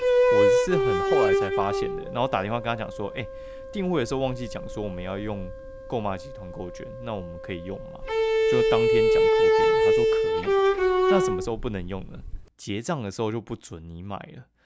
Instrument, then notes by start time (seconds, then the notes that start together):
violin
0.00 B4
0.68 G4
2.02 C5
8.08 A4
10.44 G4
10.78 F#4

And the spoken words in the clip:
我是很后来才发现的，然后打电话跟他讲说，哎，定位的时候忘记讲说我们要用购买集团购券，那我们可以用吗？就当天讲可不可以用？他说可以。那什么时候不能用呢？结账的时候就不准你买了。